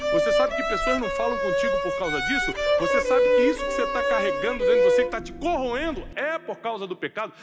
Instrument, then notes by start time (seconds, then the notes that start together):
violin
0.00 D5
0.50 E5
1.01 C#5
2.03 F#5
2.56 D5
2.80 C#5
3.04 B4
3.57 C#5
4.59 B4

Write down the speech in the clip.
você sabe que pessoas não falam contigo por causa disso, você sabe que isso que você está carregando dentro de você, que está te corroendo, é por causa do pecado.